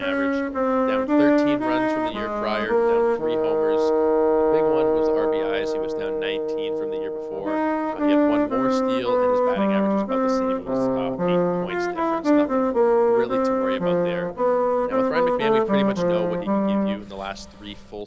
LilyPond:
\new Staff \with { instrumentName = "bassoon" } { \time 4/4 \tempo 4 = 113 cis'4 c'4 d'4 dis'4 | gis4 ais4 dis2~ | dis1~ | dis2 dis'4 d'4 |
c'4 b4 g4 c'4 | c4 f4 f'8 e'8 d'8 c'8 | ais4 c'4 f4 b4 | c'8 b8 a8 g8 f4 g4 | }